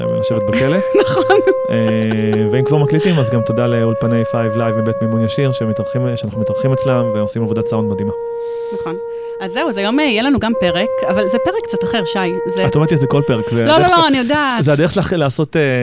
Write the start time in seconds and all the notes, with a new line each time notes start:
0.00 C5
2.11 G#4
3.14 C#5
6.32 C5
7.36 A#4
10.50 C5
11.58 A#4